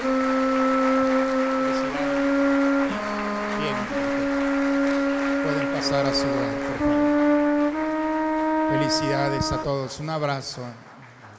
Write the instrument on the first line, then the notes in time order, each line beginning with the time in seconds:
bassoon
0.00 C4
1.92 C#4
2.89 G#3
3.88 C#4
5.79 C#3
6.78 D4
7.72 D#4